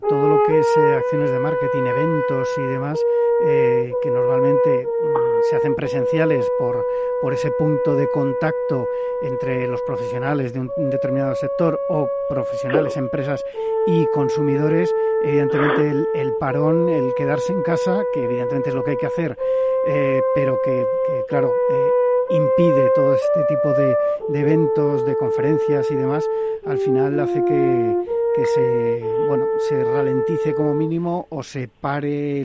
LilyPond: \new Staff \with { instrumentName = "horn" } { \time 4/4 \tempo 4 = 62 gis'8 ais'8 b'2 ais'4 | b'4 ais'4 b'2~ | b'2. cis''4~ | cis''2 a'2~ |
a'4 b'2. | c''2 b'4 c''4 | d''4 a'2~ a'8 g'8 | f'4 ais'4 a'2 | }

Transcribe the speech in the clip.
todo lo que es eh, acciones de marketing, eventos y demás, eh, que normalmente mm, se hacen presenciales por, por ese punto de contacto entre los profesionales de un, determinado sector o profesionales, empresas y consumidores, evidentemente el, el, parón, el quedarse en casa, que evidentemente es lo que hay que hacer, pero que, que claro, impide todo este tipo de, eventos, de conferencias y demás, al final hace que, que se bueno se ralentice como mínimo o se pare